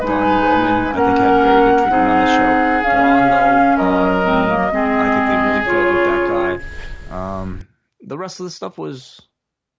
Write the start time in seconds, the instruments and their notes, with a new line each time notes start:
0.00 bassoon G#3, clarinet D#4, oboe B4, flute G#5
0.92 bassoon A#3, clarinet C#4, oboe A#4, flute F#5
1.88 bassoon C4, clarinet D#4, oboe G#4
2.83 bassoon C#4, clarinet C#4, flute F5
3.76 bassoon F#3, oboe A#4, flute D#5
4.23 clarinet C4
4.47 clarinet A#3
4.71 bassoon G#3, clarinet C4, oboe G#4
5.64 bassoon C#3, clarinet F4, flute C#5